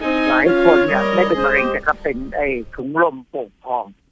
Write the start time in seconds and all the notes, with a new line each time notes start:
0.00 C4 D#4 D#5 G#5
0.42 C#4 F4 C#5 F5
0.87 G3 A#4 D#5
1.32 G#3 G#4 C5
1.56 G4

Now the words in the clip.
หลายคนเนี่ย ไม่เป็นมะเร็งแต่ก็เป็นไอ้ถุงลมโป่งพอง